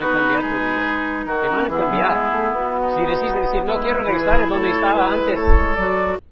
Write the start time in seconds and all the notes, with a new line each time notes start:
0.00 B3 D#4 F#4 B4
0.41 G#3 G#4
1.25 D#3 F#4 A#4
1.48 C#4
1.67 E3 B3 E4 G#4
1.90 F#3
2.09 G#3
2.31 A3
2.51 B3 F#4
2.81 D#4
3.65 G#3 E4 B4
4.05 E3 E4 G#4
4.50 A3 A4 C#5
4.93 G#3 B4
5.34 A3 A4 C#5
5.56 G#3
5.75 F#3 F#4 D5